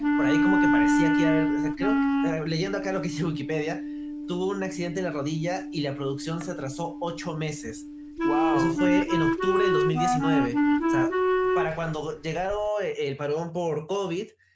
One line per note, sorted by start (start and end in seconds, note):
0.00 1.75 D4
1.78 2.35 C#4
2.35 8.17 D4
8.17 8.74 E4
8.74 9.03 D4
9.06 9.35 E4
9.37 9.93 F#4
9.93 10.18 B3
10.18 10.47 C#4
10.52 10.80 D4
10.80 11.09 E4
11.09 11.67 F#4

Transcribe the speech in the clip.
Por ahí como que parecía que iba a haber, o sea, creo, eh, leyendo acá lo que dice Wikipedia, tuvo un accidente en la rodilla y la producción se atrasó ocho meses. Wow. Eso fue en octubre del 2019. O sea, para cuando llegaron el parón por COVID,